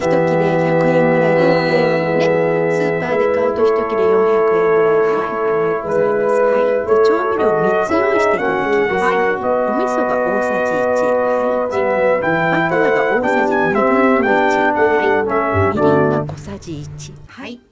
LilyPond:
<<
  \new Staff \with { instrumentName = "trumpet" } { \time 4/4 \tempo 4 = 118 e''1~ | e''2. cis''4~ | cis''2.~ cis''8 b'8~ | b'4. cis''4 dis''4 e''8~ |
e''8 fis''2 dis''4.~ | dis''2. e''4 | g''4 fis''4 g''8 gis''8 e''4 | g''4 fis''4 e''4 d''4 | }
  \new Staff \with { instrumentName = "horn" } { \time 4/4 g'1 | gis'2 b'4 a'4~ | a'2.~ a'8 b'8~ | b'4. a'2 gis'8~ |
gis'8 fis'8 gis'8 ais'4 b'4.~ | b'1~ | b'4 c''4 g'2~ | g'4 a'4. g'8 fis'4 | }
  \new Staff \with { instrumentName = "trombone" } { \time 4/4 b1~ | b2 e'2~ | e'1~ | e'2~ e'8 fis'4 e'8 |
dis'8 cis'4 fis'2~ fis'8~ | fis'2. b4 | e'2 d'4 c'4 | d'2 cis'4 a4 | }
  \new Staff \with { instrumentName = "tuba" } { \time 4/4 e1~ | e2 gis4 a4~ | a2.~ a8 gis8~ | gis4. a4 gis8 fis8 cis'8~ |
cis'8 ais8 gis8 fis4 b4.~ | b2. g8 fis8 | e4 a4 b4 c'4 | b4 a8 g8 a8 g,8 d4 | }
>>